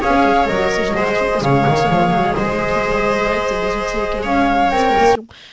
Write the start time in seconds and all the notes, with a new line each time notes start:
0.00 C#4 G#4 C#5 F5
0.46 F#3 A#4 D#5
0.96 G#3 G#4 C5
1.41 C#3 C#5 F5
1.68 D#3
1.89 F3
2.10 F#3
2.34 G#3 C5 D#5
4.22 C#4 C#5 F5
4.70 C4 A#4 G5
4.97 A#3